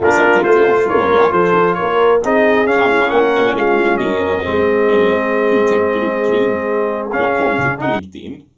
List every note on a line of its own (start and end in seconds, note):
0.00 0.44 A#3
0.00 0.42 D4
0.00 0.88 F4
0.00 0.43 A#4
0.42 0.90 A3
0.42 2.20 F4
0.42 0.88 C5
0.88 1.32 A#3
0.88 1.32 A#4
0.88 1.32 C#5
1.32 1.77 F3
1.32 1.76 A4
1.32 1.74 C5
1.74 2.22 A#4
1.74 2.18 C#5
1.81 2.24 A#3
2.22 2.66 C4
2.22 2.66 D#4
2.22 3.09 G#4
2.22 2.66 D#5
2.66 3.10 C#4
2.66 4.43 C#4
2.66 3.10 F5
3.09 3.55 A#3
3.09 3.54 A#4
3.09 3.54 F#5
3.55 3.98 G#3
3.55 4.01 F4
3.55 3.97 F5
3.97 4.42 F#3
3.97 4.46 A#4
3.97 7.08 D#5
4.43 7.13 G#3
4.43 7.10 C4
4.43 7.99 G#4
7.12 7.78 C#4
7.12 7.57 C#4
7.12 7.79 F5
7.58 7.99 C#3
7.78 7.99 D#4
7.78 7.99 F#5